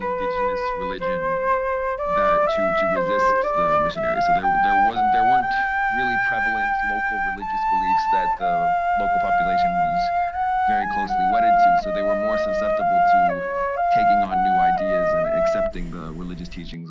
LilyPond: \new Staff \with { instrumentName = "flute" } { \time 4/4 \tempo 4 = 122 b'2 c''2 | d''4 e''4 c''4 d''4 | e''8 f''8 g''4 fis''4 g''4~ | g''2. a''4~ |
a''4 f''2.~ | f''4 fis''4 gis''8 fis''8 f''4 | dis''2 f''4 cis''4 | f''4 fis''4 dis''4 e''4 | }